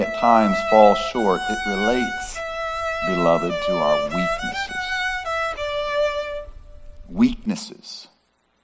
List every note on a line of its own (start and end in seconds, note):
0.00 1.13 E5
1.13 2.31 F#5
2.34 3.49 E5
3.49 4.08 D5
4.10 4.39 E5
4.39 4.53 F#5
4.53 4.67 G5
4.68 5.24 F#5
5.24 5.54 E5
5.57 6.45 D5